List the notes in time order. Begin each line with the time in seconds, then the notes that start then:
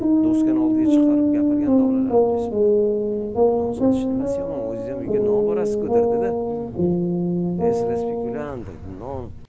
0.00 D#4
0.84 D4
1.66 C4
2.09 A#3
2.50 G#3
3.35 A#3
3.79 C4
4.19 C#4
5.06 G#3
5.88 A#3
6.77 F3
7.58 A#3